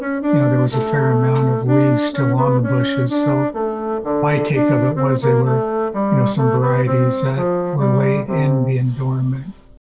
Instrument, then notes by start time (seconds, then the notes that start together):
bassoon
0.00 C#4
0.21 D4
0.71 A3
1.66 D4
2.12 C#4
2.36 B3
2.63 C#4
3.09 D4
3.53 A3
4.04 D3
4.54 D4
4.95 C4
5.22 A#3
5.44 A3
5.93 G3
6.36 A3
6.61 B3
6.85 C4
7.36 F3
7.78 G3
8.27 C3